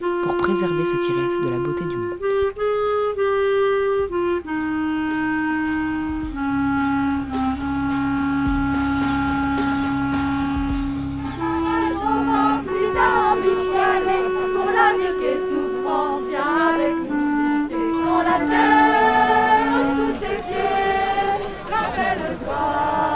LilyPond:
\new Staff \with { instrumentName = "clarinet" } { \time 4/4 \tempo 4 = 95 f'2.~ f'8 g'8 | gis'4 g'4. f'8 dis'4~ | dis'2 cis'4. c'8 | cis'1~ |
cis'2 e'4 cis'4 | fis'1~ | fis'2 e'4 d'4 | e'4 d'4 b4 cis'4 | }